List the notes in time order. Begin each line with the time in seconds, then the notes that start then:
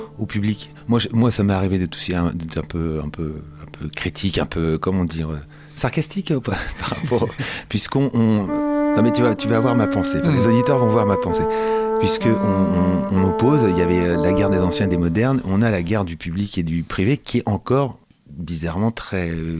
0.00 D3
8.46 D4
9.36 C#4
10.33 B3
11.26 A3
12.19 G3
13.14 A3
14.09 D3